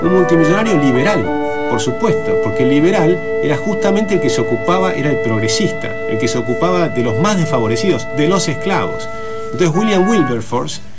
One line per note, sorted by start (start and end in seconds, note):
0.00 0.63 B3
0.00 0.33 F#4
0.00 0.61 B4
0.00 0.64 D5
0.35 0.65 G4
0.63 1.24 C#4
0.63 0.94 F#4
0.63 10.34 A4
0.63 1.23 E5
0.94 1.23 E4
1.23 1.83 D4
1.23 1.86 D4
1.23 1.84 F#5
1.83 10.34 A3
1.83 9.71 C#4
1.83 9.72 E5
9.72 10.34 F#4
9.72 10.33 C#5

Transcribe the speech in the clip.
Un multimillonario liberal, por supuesto, porque el liberal era justamente el que se ocupaba, era el progresista, el que se ocupaba de los más desfavorecidos, de los esclavos. Entonces William Wilberforce